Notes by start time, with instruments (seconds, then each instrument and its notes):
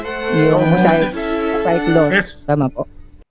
0.00 cello A3, viola A4, violin C5 F#5
0.58 cello B3, viola D4, violin B4 G5
1.12 cello C#4, viola E4, violin A4 E5
1.65 cello D4, viola D4, violin F#5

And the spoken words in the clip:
yung mosaic, Moses, mosaic law. yes, Tama po.